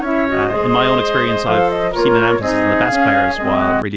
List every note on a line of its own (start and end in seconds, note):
0.00 0.48 C#4
0.00 0.27 E4
0.00 0.48 C#5
0.00 0.28 E5
0.27 0.51 F#4
0.27 1.46 D#5
0.48 1.44 G#3
0.48 1.47 G#4
0.48 1.91 C5
1.46 1.94 F3
1.46 1.92 A4
1.46 1.69 F5
1.69 1.93 D#5
1.91 2.40 A#3
1.91 2.39 F4
1.91 2.39 A#4
1.91 2.41 C#5
2.40 2.87 C4
2.40 2.89 D#4
2.40 3.58 G#4
2.40 2.86 D#5
2.86 3.37 C#4
2.86 3.34 F5
3.35 3.82 G#3
3.35 3.82 C4
3.35 3.82 D#5
3.58 3.82 F#4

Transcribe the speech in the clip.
uh, in my own experience, I've seen an emphasis on the best players while really